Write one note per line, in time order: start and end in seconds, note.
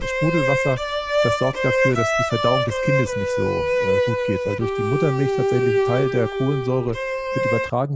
0.01 0.76 C5
0.76 1.53 D5
1.54 1.93 C5
1.95 2.29 E5
2.29 2.68 D5
2.69 3.06 C5
3.06 4.59 B4
4.59 6.90 G4
6.93 7.70 C5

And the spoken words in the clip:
Sprudelwasser, das sorgt dafür, dass die Verdauung des Kindes nicht so äh, gut geht, weil durch die Muttermilch tatsächlich ein Teil der Kohlensäure mit übertragen